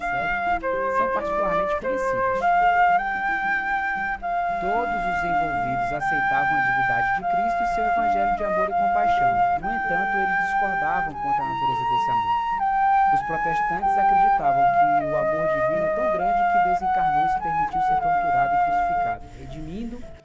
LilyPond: \new Staff \with { instrumentName = "flute" } { \time 4/4 \tempo 4 = 100 f''4 c''4 d''4 c''4 | f''4 g''2 f''4~ | f''2 g''2 | f''2 dis''8 f''4. |
g''2~ g''8 gis''8 ais''4~ | ais''4 g''4 gis''4 g''4 | f''4 dis''2 f''4 | fis''4 gis''8 fis''8 f''2 | }